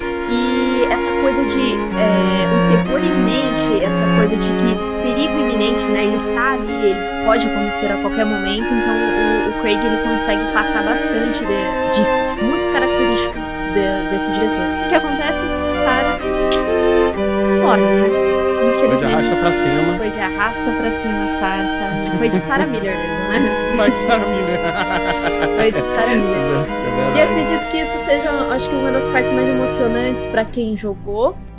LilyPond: <<
  \new Staff \with { instrumentName = "violin" } { \time 4/4 \tempo 4 = 63 ais'2 cis''4 dis''4 | cis''8 dis''2~ dis''8 f''4~ | f''8 fis''8 gis''4 g''2 | a''4 ais''4 g''2~ |
g''8 f''8 dis''4 d''4 dis''4 | f''4 g''2. | gis''4 f''2 dis''4 | f''2 dis''2 | }
  \new Staff \with { instrumentName = "violin" } { \time 4/4 f'2 ais'4 dis'4 | gis'1~ | gis'4 ais'2. | c''4 d''4 ais'2 |
d''4 g'8 a'8 b'4 c''4 | ais'1 | b'2 ais'8 gis'8 fis'4 | b'4 ais'2. | }
  \new Staff \with { instrumentName = "viola" } { \time 4/4 cis'2. c'4 | cis'4 c'2 cis'4~ | cis'4 f'4 dis'2~ | dis'4 f'4 dis'2 |
d'4 dis'8 f'8 g'2 | f'4 dis'2.~ | dis'2 d'4 dis'4~ | dis'4. d'8 fis'2 | }
  \new Staff \with { instrumentName = "cello" } { \time 4/4 ais4. gis8 fis8 f8 fis8 dis8 | f8 fis8 gis2 cis'4~ | cis'4 d'4 dis'4 d'4 | c'4 ais4 dis'2 |
b4 c'4 g4 c'4 | d'4 dis'2 dis4 | gis2 ais4 b8 ais8 | gis4 ais4 dis2 | }
>>